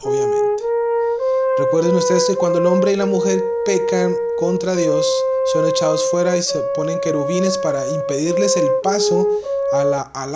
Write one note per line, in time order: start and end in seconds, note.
0.03 0.60 G#4
0.60 1.18 A#4
1.18 1.76 C5
1.76 2.34 B4
2.34 2.93 C5
2.97 4.72 A#4
4.72 6.46 C5
6.46 8.22 C#5
8.24 8.82 C5
8.82 9.41 G#4
9.42 9.98 C#5